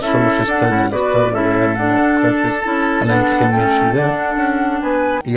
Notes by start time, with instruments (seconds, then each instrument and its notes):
0.00 bassoon C#4, clarinet E4, oboe A4, flute E5
0.46 bassoon D4, clarinet D4, flute F#5
0.68 bassoon C#4, clarinet E4
0.91 bassoon B3, clarinet F#4, oboe B4, flute D5
1.30 bassoon C#4, clarinet E4, oboe A4, flute E5
1.75 bassoon D4, clarinet D4, flute F#5
2.19 flute A5
2.62 bassoon C#4, clarinet E4
3.07 bassoon B3, clarinet D4, flute F#5
3.51 bassoon A3, clarinet C#4, flute G5
3.94 bassoon D4, clarinet D4, flute F#5
4.36 bassoon C#4
4.81 bassoon B3, oboe B4, flute G#5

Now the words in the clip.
solo se está en el estado de ánimo gracias a la ingeniosidad y